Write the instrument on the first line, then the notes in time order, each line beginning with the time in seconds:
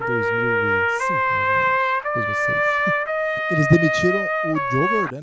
trumpet
0.00 A#4
0.99 C5
2.04 D5
3.06 D#5
4.54 C#5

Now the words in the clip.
2005, mais ou menos. 2006. Eles demitiram o Joger, né,